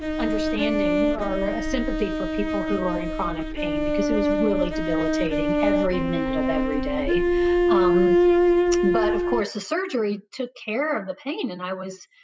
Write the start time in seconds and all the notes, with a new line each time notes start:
0.00 D#4
0.58 D4
1.19 D#4
3.55 D4
4.70 D#4
5.29 D4
5.90 C4
7.07 F4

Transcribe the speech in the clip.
understanding or a sympathy for people who are in chronic pain because it was really debilitating every minute of every day. Um, but of course, the surgery took care of the pain, and I was